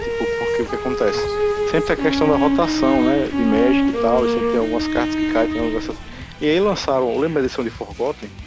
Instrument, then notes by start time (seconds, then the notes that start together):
viola
0.00 A#4
0.67 G#4
1.98 C#4
2.60 D#4
3.31 C#4
3.93 A#3
4.61 D#4